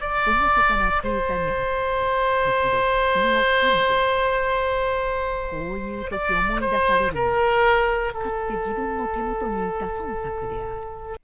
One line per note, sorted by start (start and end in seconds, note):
0.00 1.02 D5
1.03 6.11 C5
6.11 6.61 D5
6.61 7.11 C5
7.15 8.13 A#4
8.13 11.17 A4